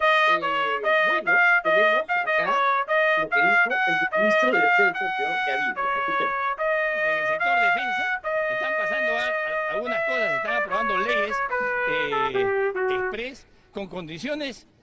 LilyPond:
\new Staff \with { instrumentName = "trumpet" } { \time 4/4 \tempo 4 = 146 dis''4 cis''4 dis''4 f''4 | dis''4 f''8 dis''8 cis''4 dis''4 | f''4 fis''4 dis''4 f''4 | fis''2 cis''2 |
dis''2 f''4 fis''4 | dis''1 | e''4. d''8 cis''4 d''8 cis''8 | b'4. a'8 g'4 fis'4 | }